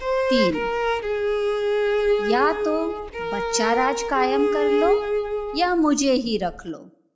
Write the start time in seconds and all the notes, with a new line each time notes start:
0.00 C5
0.53 A#4
1.02 G#4
3.12 A#4
4.12 G#4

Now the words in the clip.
तीन। या तो बच्चा राज कायम कर लो या मुझे ही रख लो,